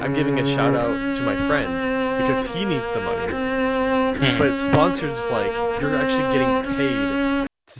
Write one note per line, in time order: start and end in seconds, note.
0.00 0.80 C#3
0.80 1.63 C#4
1.63 2.45 C4
2.45 3.28 A#3
3.31 4.14 C4
4.17 4.98 C#4
4.98 5.81 A#3
5.81 6.64 C4
6.64 7.47 C#4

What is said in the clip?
I'm giving a shout out to my friend because he needs the money. Hmm. But sponsors is like you're actually getting paid to